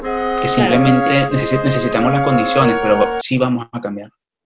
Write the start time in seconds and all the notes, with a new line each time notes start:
0.00 C4 G#4 D#5 F#5
0.65 C#4 C#5 F5
1.29 G#3 C5 D#5
1.95 C#4 C#5 F5
2.26 C4
2.58 A#3 A#4 F#5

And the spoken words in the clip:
Que simplemente necesitamos las condiciones, pero sí vamos a cambiar.